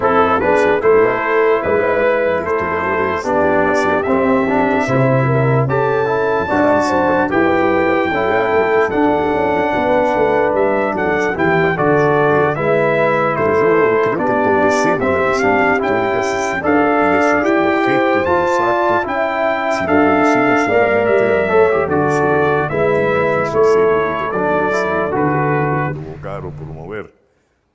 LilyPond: <<
  \new Staff \with { instrumentName = "trumpet" } { \time 4/4 \tempo 4 = 74 a'8 b'8 c''4 b'4 c''4 | d''4 e''2 a''4~ | a''4 g''2 fis''4~ | fis''4 e''8 fis''8 g''8 d''4 e''8~ |
e''8 c''4 d''4 e''8 f''8 g''8~ | g''8 f''4 g''4 a''4 g''8~ | g''8 f''4. e''4 d''4 | e''4 cis''4 d''4 b'4 | }
  \new Staff \with { instrumentName = "horn" } { \time 4/4 a'8 gis'8 a'4 b'4 a'4 | g'2 c''8 ais'8 a'4 | d''8 c''8 b'4 a'2 | b'4. a'8 g'8 a'4 b'8~ |
b'8 a'4 g'2~ g'8~ | g'8 d''4. c''4 d''8 e''8~ | e''4. d''4 cis''8 a'4 | b'4 a'2. | }
  \new Staff \with { instrumentName = "trombone" } { \time 4/4 e'8 d'8 e'2. | d'4 c'8 d'8 e'4 g'8 e'8 | fis'4 g'4 e'4 d'4~ | d'2 e'8 fis'4 e'8~ |
e'4. d'4 c'8 d'8 e'8~ | e'8 a'4 g'4 f'4 e'8~ | e'8 a'4 ais'4 a'16 g'16 fis'4 | e'2 d'8 e'8 fis'4 | }
  \new Staff \with { instrumentName = "tuba" } { \time 4/4 c'8 b8 a4 gis4 a4 | b4 c'4 c4 cis'4 | d'4 e'4 cis'8 a8 d'8 cis'8 | b8 a8 g8 fis8 e8 d4 gis8~ |
gis8 a4 b4 c'4 cis'8~ | cis'8 d'4 e'4 f'4 cis'8~ | cis'8 d'4 ais8 g8 a8 d4 | gis4 a4 fis4 d4 | }
>>